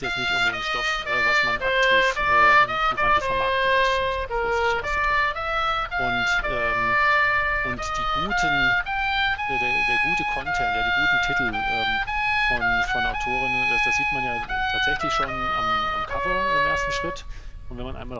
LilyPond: \new Staff \with { instrumentName = "oboe" } { \time 4/4 \tempo 4 = 112 f''4 dis''4 d''4 c''4 | d''4 dis''8 d''8 c''2 | ais'4 d''4 e''4 f''4 | d''2~ d''8 dis''4 f''8~ |
f''8 g''4 gis''2 f''8~ | f''4. g''4 gis''4 f''8 | fis''8 gis''2~ gis''8 fis''4 | e''8 dis''4. cis''2 | }